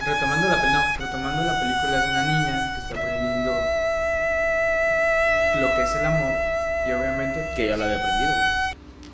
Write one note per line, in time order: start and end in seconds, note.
0.00 0.97 G#5
0.99 2.93 F#5
2.95 7.78 E5
7.78 8.73 F#5